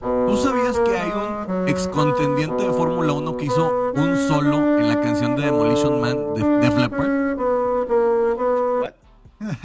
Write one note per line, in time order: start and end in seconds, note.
0.02 0.49 B2
0.49 0.73 B3
0.73 0.97 A#3
0.97 1.46 G#3
1.46 1.93 F#3
1.93 2.42 B3
2.46 3.44 B2
3.46 3.92 B3
3.92 4.42 C#4
4.42 5.40 D4
5.40 6.38 D3
6.38 6.87 D4
6.90 7.36 C#4
7.36 7.86 B3
7.88 8.36 A#3
8.36 8.85 B3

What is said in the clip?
¿Tú sabías que hay un ex contendiente de Fórmula 1 que hizo un solo en la canción de Demolition Man de Def Leppard? ¿What?